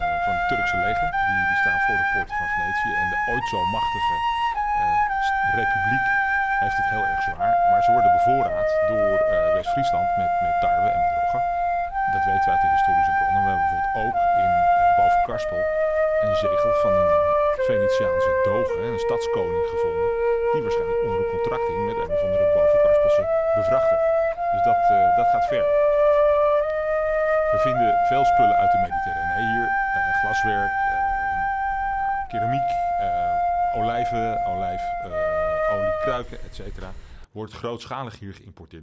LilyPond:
\new Staff \with { instrumentName = "flute" } { \time 4/4 \tempo 4 = 53 f''4 g''4 gis''4 ais''4 | gis''8 g''2 f''4 dis''8~ | dis''8 f''2 g''4.~ | g''8 f''4 dis''4 d''4 c''8~ |
c''8 ais'2. d''8~ | d''8 e''4 f''4 d''4 dis''8~ | dis''8 f''4 g''2~ g''8~ | g''8 f''2~ f''8 dis''4 | }